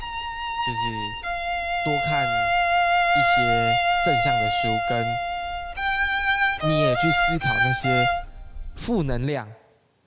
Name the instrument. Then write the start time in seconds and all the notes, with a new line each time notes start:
violin
0.00 A#5
1.22 F5
5.76 G5
6.60 D#5
6.95 F5
7.40 G5
7.83 F5